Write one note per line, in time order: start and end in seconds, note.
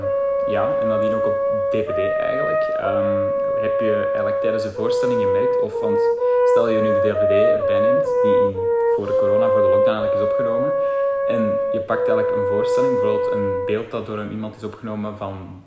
0.00 1.87 C#5
1.87 2.82 D#5
2.83 4.74 C#5
4.74 5.70 B4
5.71 6.17 A#4
6.17 6.64 B4
6.64 7.12 C#5
7.12 7.59 D#5
7.60 8.04 C#5
8.04 8.52 B4
8.54 9.02 A#4
9.02 9.97 C5
9.97 11.87 C#5
11.89 13.79 B4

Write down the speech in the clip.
ja, en nadien ook op DVD eigenlijk. Heb je eigenlijk tijdens de voorstelling gemerkt, of want stel je nu de DVD erbij neemt, die in, voor de corona, voor de lockdown eigenlijk is opgenomen. En je pakt eigenlijk een voorstelling, bijvoorbeeld een beeld dat door iemand is opgenomen van